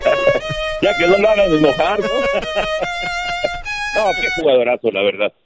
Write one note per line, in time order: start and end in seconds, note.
0.01 0.40 C#5
0.40 0.80 D#5
0.83 1.23 F5
1.23 2.00 D#5
2.00 2.41 C#5
2.42 2.81 D#5
2.81 3.62 F5
3.65 4.05 G#5
4.05 4.41 F#5